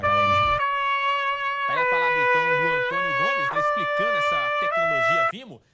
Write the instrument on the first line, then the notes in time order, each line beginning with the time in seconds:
trumpet
0.02 D5
0.59 C#5
1.75 B4
2.91 C#5
3.54 D5
4.71 E5